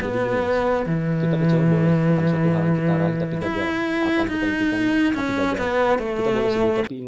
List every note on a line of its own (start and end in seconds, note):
0.00 0.85 B3
0.85 3.41 E3
3.41 4.27 E4
4.27 5.13 D#4
5.14 5.57 C#4
5.58 5.98 B3
5.98 6.84 A3